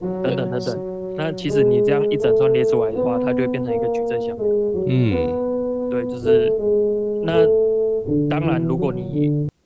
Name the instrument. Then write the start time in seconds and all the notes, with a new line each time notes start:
tuba
0.01 F#3
1.48 G#3
2.19 A3
2.95 B3
3.68 A#3
4.37 G#3
4.74 F#3
5.11 B3
6.25 A3
6.58 G#3
7.32 A3
8.07 D3
8.43 E3
8.77 F#3
9.12 D3